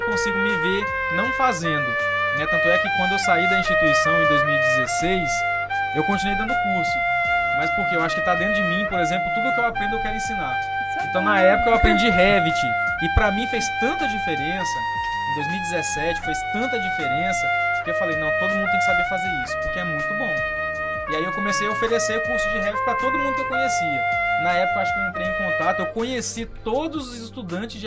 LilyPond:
\new Staff \with { instrumentName = "trumpet" } { \time 4/4 \tempo 4 = 74 ais'4 c''4 d''4 dis''8 g''8 | f''8 dis''8 d''8 dis''8 f''4 g''4 | f''2 dis''4 f''4 | g''2 f''2 |
g''2 ais''4 gis''4 | fis''4 f''4 dis''4 f''8 fis''8 | dis''2 cis''4 dis''4 | c''4 f''2 dis''4 | }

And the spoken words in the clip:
consigo me ver não fazendo. Né? Tanto é que quando eu saí da instituição em 2016, eu continuei dando curso. Mas porque eu acho que tá dentro de mim, por exemplo, tudo que eu aprendo eu quero ensinar. É então bom. na época eu aprendi Revit e para mim fez tanta diferença. Em 2017 fez tanta diferença que eu falei, não, todo mundo tem que saber fazer isso, porque é muito bom. E aí eu comecei a oferecer o curso de Revit para todo mundo que eu conhecia. Na época eu acho que eu entrei em contato, eu conheci todos os estudantes de